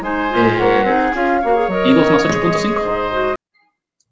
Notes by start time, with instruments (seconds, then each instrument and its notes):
0.00 bassoon G#3, clarinet D#4, oboe C5, flute G#5
0.29 clarinet F4
0.57 bassoon A#3, oboe C#5, flute F#5
0.83 bassoon C4, clarinet D#4, oboe G#4
1.13 bassoon C#4, clarinet F4, flute F5
1.41 bassoon A#3, clarinet F#4, oboe C#5
1.55 clarinet G#4
1.67 bassoon F#3, clarinet A#4, flute D#5
1.96 bassoon D#3
2.26 bassoon G#3, clarinet G#4
2.81 bassoon G#2, oboe C5
3.11 clarinet F#4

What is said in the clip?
Eh, Eagles más 8.5.